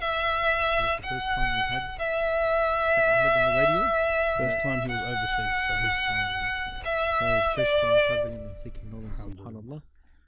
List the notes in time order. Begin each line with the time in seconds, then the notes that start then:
0.00 E5
1.02 F#5
1.98 E5
4.88 F#5
6.85 E5
7.56 D5